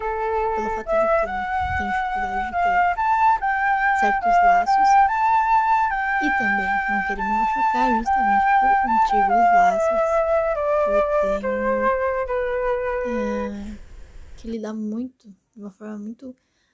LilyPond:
\new Staff \with { instrumentName = "flute" } { \time 4/4 \tempo 4 = 142 a'2 e''4 fis''4~ | fis''2 f''4 a''4 | g''2 f''4 g''4 | a''2 g''2~ |
g''4 a''2 g''4~ | g''4 a''8 g''8 f''4 e''4~ | e''4 d''2 c''4~ | c''4 b'2. | }